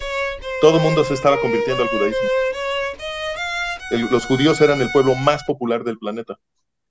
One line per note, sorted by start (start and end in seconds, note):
0.00 0.38 C#5
0.42 1.26 C5
1.26 1.68 A#4
1.68 2.10 C#5
2.10 2.52 C5
2.52 2.94 C#5
2.99 3.36 D#5
3.36 3.78 F5
3.79 5.48 F#5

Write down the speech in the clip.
todo el mundo se estaba convirtiendo al judaísmo. Los judíos eran el pueblo más popular del planeta.